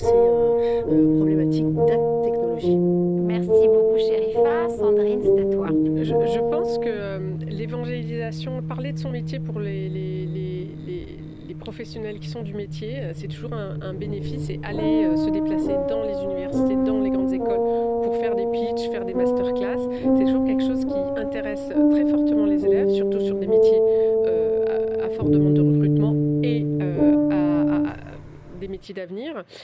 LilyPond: \new Staff \with { instrumentName = "tuba" } { \time 4/4 \tempo 4 = 69 ais4 dis4 ais4 f4 | a4 ais8 gis8 g8 dis8 ais4 | dis1~ | dis1~ |
dis4 dis'4 cis'4 c'4 | ais2 b4 c'4 | cis'4 d'4 g4 a4~ | a4 d2 d'4 | }